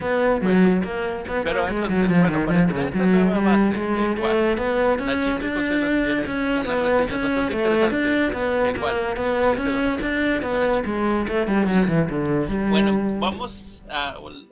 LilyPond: \new Staff \with { instrumentName = "cello" } { \time 4/4 \tempo 4 = 144 b4 fis4 ais4 b8 ais8 | gis8 fis8 f8 dis8 f8 cis8 fis4 | g4 gis4 a4 b4 | cis'4 d'2 cis'4 |
b4 cis'4 a4 d'4 | b4 ais4 b4 cis'4 | d'4 b4 gis4 a8 g8 | fis8 e8 d4 g2 | }